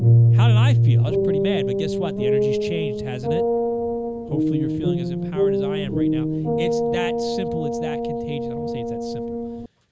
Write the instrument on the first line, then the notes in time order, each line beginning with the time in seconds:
tuba
0.00 A#2
1.08 G3
2.16 G#3
3.22 A#3
4.29 D#3
4.82 F3
5.34 G3
5.91 D#3
6.44 A#3